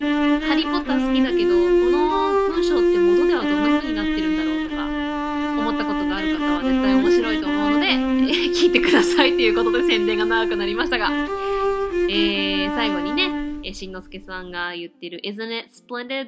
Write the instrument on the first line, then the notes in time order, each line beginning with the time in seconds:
viola
0.00 D4
0.40 D#4
0.63 D4
0.85 C4
1.28 F4
2.09 G4
2.54 F4
3.41 D4
3.82 D#4
4.70 D4
6.16 D#4
6.38 D4
6.60 C4
7.02 F4
7.22 D#4
7.44 D4
7.86 C4
8.29 F4
11.06 D4
11.27 G4
11.91 F4
12.13 E4
12.35 D4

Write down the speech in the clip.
ハリー・ポッター好きだけどこの文章って元ではどんな風になってるんだろうとか思ったことがある方は絶対面白いと思うので、えー聞いてくださいということで宣伝が長くなりましたが、えー最後にね、えーしんのすけさんが言ってる Isn't it splendid?